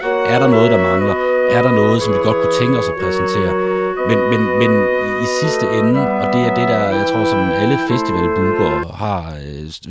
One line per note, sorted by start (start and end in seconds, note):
0.00 0.99 A#3
0.00 1.97 F#4
0.00 0.98 C#5
0.00 0.49 F#5
0.51 0.99 E5
0.98 1.97 B3
0.98 2.94 B4
0.98 1.98 D#5
1.97 2.96 E3
1.97 2.95 G#4
1.97 3.96 C#5
2.95 3.96 F#3
2.95 5.90 F#4
2.95 3.94 A#4
3.96 5.41 B3
3.96 7.86 B4
3.96 5.93 D#5
5.41 5.91 A3
5.91 6.40 G3
5.91 6.88 B3
5.91 6.91 E5
6.40 6.87 F#3
6.87 7.86 E3
6.87 8.35 E4
6.87 7.89 G5
7.86 8.83 A3
7.86 8.83 A4
7.86 8.83 C5
8.37 8.83 F4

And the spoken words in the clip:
Er der noget, der mangler? Er der noget, som vi godt kunne tænke os at præsentere? Men, men, men i, i sidste ende, og det er det, der jeg tror, som alle festivalbooker har, øh,